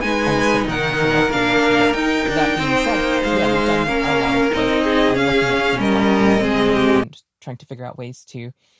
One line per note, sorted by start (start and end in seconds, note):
0.00 0.66 G#3
0.00 1.29 D#4
0.00 0.67 B4
0.00 0.64 G#5
0.67 1.30 D#3
0.67 2.58 A#4
0.67 1.31 F#5
1.30 1.93 A#3
1.30 1.95 D4
1.30 1.92 F5
1.92 2.25 D#4
1.92 3.86 D#4
1.92 3.20 G5
2.28 2.58 D4
2.58 2.89 C4
2.58 3.86 C5
2.89 3.21 A#3
3.23 3.87 G#3
3.23 4.51 F5
3.86 4.50 A#3
3.86 4.50 C#4
3.86 4.82 A#4
4.50 5.15 C4
4.50 5.14 D#4
4.50 5.15 D#5
4.83 5.79 G#4
5.14 6.38 C#4
5.14 5.79 C#4
5.14 5.79 F5
5.79 6.41 G3
5.79 6.42 A#4
5.79 7.04 D#5
6.38 7.04 G#3
6.38 7.02 C4
6.38 6.73 G#4
6.73 7.04 G4